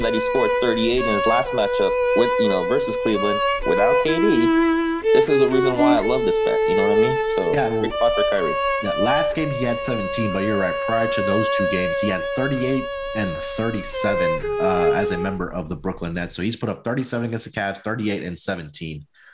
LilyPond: \new Staff \with { instrumentName = "violin" } { \time 4/4 \tempo 4 = 125 b'2 cis''4 b'4~ | b'2~ b'8 cis''4 b'8~ | b'8 e'2 a'8 gis'8 fis'8 | d'8 a'2.~ a'8~ |
a'8 d''4 cis''4 d''4 cis''8~ | cis''1~ | cis''1~ | cis''4 c''4 gis'2 | }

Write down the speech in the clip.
that he scored 38 in his last matchup with you know versus Cleveland without KD, this is the reason why I love this bet. You know what I mean? So Yeah, great spot for Kyrie. Yeah, last game he had 17, but you're right. Prior to those two games, he had 38 and 37 uh, as a member of the Brooklyn Nets. So he's put up 37 against the Cavs, 38 and 17.